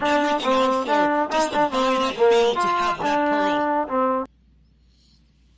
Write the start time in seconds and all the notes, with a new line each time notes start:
0.00 D4
0.43 C4
0.86 D4
1.30 D#4
1.53 D4
1.70 C4
2.17 A#3
2.55 F4
3.01 D4
3.88 C4